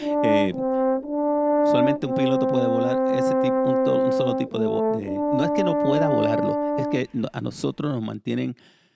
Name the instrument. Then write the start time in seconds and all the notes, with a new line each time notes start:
horn
0.00 D4
0.52 C4
1.02 D4
2.00 C4
4.51 A3
5.05 D4